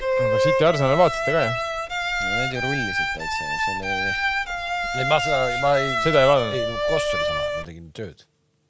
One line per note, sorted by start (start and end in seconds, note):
0.00 0.64 C5
0.65 1.89 E5
1.89 2.53 F5
2.54 3.18 G5
3.19 3.82 A5
3.82 4.45 G5
4.45 5.73 F5
5.73 6.36 E5
6.36 7.63 D5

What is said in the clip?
aga City Arsenal vaatasite ka jah? no need ju rullisid täitsa ja seal ei, ei, ma seda, ma ei, seda ei vaadanud? ei no Koss oli samal ajal, ma tegin tööd.